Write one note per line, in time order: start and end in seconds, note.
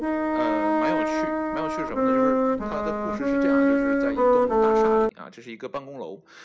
0.00 1.91 D#4
1.94 2.58 C4
2.59 3.19 G#3
3.19 4.14 C#4
4.15 4.47 B3
4.48 5.09 A3